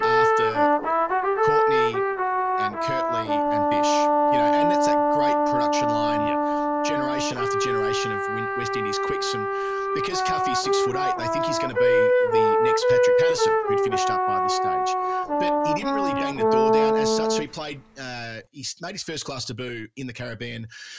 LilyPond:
\new Staff \with { instrumentName = "trombone" } { \time 4/4 \tempo 4 = 110 a'4 d'8 e'8 fis'16 g'16 a'4 g'8 | fis'4 e'4 d'2~ | d'1~ | d'4. g'2~ g'8~ |
g'2~ g'8 fis'4 g'8 | fis'8 e'4 b'4 a'4 b'8~ | b'8 a'8 g'8 fis'2~ fis'8 | d'4 cis'4 a2 | }